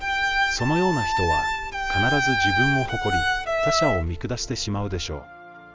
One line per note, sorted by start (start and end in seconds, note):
0.00 0.58 G5
0.59 1.72 A5
1.72 2.87 G5
2.88 3.46 F#5
3.46 4.03 E5